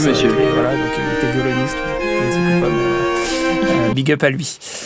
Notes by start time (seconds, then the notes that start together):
0.00 D#3 D#4 G4 D#5
0.68 D#4 A#4 G5
1.02 D4
1.35 C4 C5
1.68 A#3
1.98 G#3 F4 G#5
2.31 F3
2.63 A#3 C#5 G5
3.27 C4 E4 C5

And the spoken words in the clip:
Oui, monsieur. euh, qui est- voilà, donc il était violoniste ou je, je ne sais plus quoi, mais voilà. Euh, big up à lui.